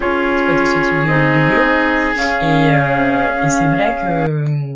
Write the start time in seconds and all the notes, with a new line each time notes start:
0.00 C#4 F4 G#4 C#5
1.06 C4 D#4 D#5
2.14 C#4 F5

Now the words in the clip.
exploiter ce type de, de lieu. Et, euh, et c'est vrai que,